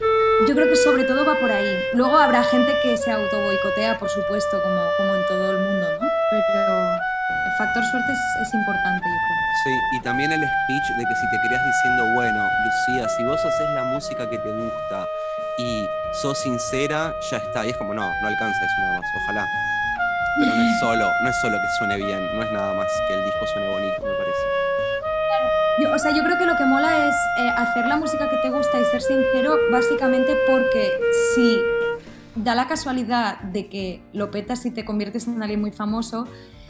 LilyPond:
\new Staff \with { instrumentName = "clarinet" } { \time 4/4 \tempo 4 = 60 a'8 b'8 c''4 d''4 cis''4 | d''2 e''4 fis''4~ | fis''8 g''8 a''4 g''4 fis''4~ | fis''4 e''4 dis''2~ |
dis''2 g''4 gis''4 | f''2 dis''2 | cis''4 dis''4 f''2 | dis''8 d''8 c''8 ais'8 c''4 ais'4 | }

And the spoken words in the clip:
Yo creo que sobre todo va por ahí. Luego habrá gente que se auto boicotea, por supuesto, como, como en todo el mundo, ¿no? Pero el factor suerte es, es importante, yo creo. Sí, y también el speech de que si te creas diciendo, bueno, Lucía, si vos haces la música que te gusta y sos sincera, ya está. Y es como, no, no alcanza eso nada más, ojalá. Pero no es solo, no es solo que suene bien, no es nada más que el disco suene bonito, me parece. Yo, o sea, yo creo que lo que mola es eh, hacer la música que te gusta y ser sincero, básicamente porque si da la casualidad de que lo petas y te conviertes en alguien muy famoso,